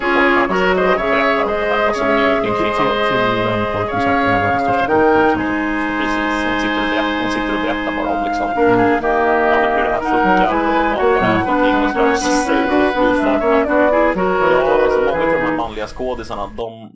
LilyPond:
<<
  \new Staff \with { instrumentName = "flute" } { \time 4/4 \tempo 4 = 123 cis''4. dis''8 e''4 dis''4 | e''4 dis''2. | f''2 g''4 gis''4~ | gis''1~ |
gis''8 f''2 dis''4.~ | dis''8 fis''4 gis''4 fis''4.~ | fis''2. e''4 | d''4 cis''4 b'2 | }
  \new Staff \with { instrumentName = "oboe" } { \time 4/4 gis'4 ais'8 c''8 cis''4 c''4 | cis''4 c''2. | cis''4. c''8 ais'4 c''4~ | c''1~ |
c''4. ais'8 gis'8 g'4.~ | g'8 ais'4 b'4 cis''4 b'8~ | b'8 cis''8 b'2~ b'8 cis''8 | fis'8 gis'8 ais'4 b'8 ais'8 gis'4 | }
  \new Staff \with { instrumentName = "clarinet" } { \time 4/4 f'4 fis'4 gis'2~ | gis'1~ | gis'2 dis'2~ | dis'1~ |
dis'4. d'4 ais4.~ | ais8 dis'4 e'4 fis'8 e'8 d'8~ | d'8 cis'8 d'8 e'8 fis'8 d'4 cis'8 | d'8 e'8 fis'2 e'8 dis'8 | }
  \new Staff \with { instrumentName = "bassoon" } { \time 4/4 cis'4 fis4 cis4 gis4 | cis'4 gis2. | cis'4 cis4 dis4 gis4~ | gis1~ |
gis4. ais4 dis4.~ | dis4 fis8 gis4 ais8 fis8 b8 | gis8 ais8 b8 cis'8 d'8 b8 gis8 ais8 | b4 fis8 e8 dis4 e4 | }
>>